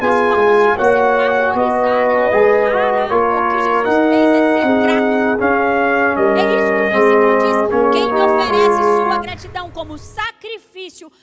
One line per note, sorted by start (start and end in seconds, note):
0.00 0.35 B3
0.00 0.77 F4
0.00 0.75 G#4
0.00 0.77 G#5
0.35 0.74 G#3
0.75 1.54 A#3
0.75 2.32 F#4
0.75 1.52 C#5
0.75 1.54 F#5
1.54 2.31 B3
1.54 3.10 B4
1.54 3.08 D#5
2.32 3.10 G#3
2.32 2.70 G#4
2.72 3.10 F#4
3.08 3.87 A#3
3.08 3.84 F4
3.08 4.64 A#4
3.08 3.84 C#5
3.84 5.38 D#4
3.84 4.62 D#4
3.84 5.38 F#5
4.62 5.39 C4
4.62 6.17 G#4
5.39 6.91 C#4
5.39 6.16 C#4
5.39 6.16 F5
6.16 6.92 G3
6.16 6.94 A#4
6.16 7.70 D#5
6.91 7.69 G#3
6.91 7.68 C4
6.91 8.09 G#4
7.70 8.47 A#3
7.70 8.08 C#4
7.70 9.24 C#5
8.09 8.47 D#4
8.09 8.47 G4
8.47 9.24 G#3
8.47 9.25 F4
8.47 9.24 G#4